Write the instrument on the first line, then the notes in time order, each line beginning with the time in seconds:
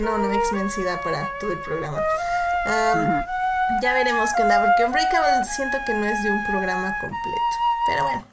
flute
0.02 A#4
0.53 C#5
1.93 D#5
2.17 F5
3.26 F#5
3.82 G#5
4.33 F5
4.89 F#5
5.46 G#5
7.10 A#5